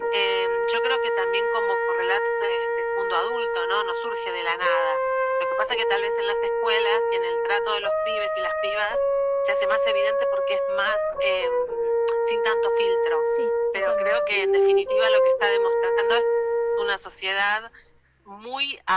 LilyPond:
\new Staff \with { instrumentName = "horn" } { \time 4/4 \tempo 4 = 113 ais'1~ | ais'1~ | ais'8. c''2 ais'4~ ais'16~ | ais'2~ ais'8. dis''4~ dis''16~ |
dis''8. cis''2.~ cis''16~ | cis''8 dis''8 cis''8 b'8 ais'2~ | ais'2 d''4 g'4 | c''4 ais'2. | }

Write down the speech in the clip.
Eh, yo creo que también como correlato del mundo adulto, ¿no? No surge de la nada. Lo que pasa que tal vez en las escuelas y en el trato de los pibes y las pibas se hace más evidente porque es más eh, sin tanto filtro. Sí, Pero creo que en definitiva lo que está demostrando es una sociedad muy